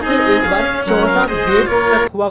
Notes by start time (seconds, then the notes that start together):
0.00 C4 D#4 G#4 D#5
0.42 C#4 F5
0.85 F#3 A#4 F#5
1.06 F5
1.26 G#3 G#4 C5 D#5
1.48 F#4
1.66 A#3 F4 A#4 C#5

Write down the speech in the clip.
के एक बार चौदह गेट्स तक हुआ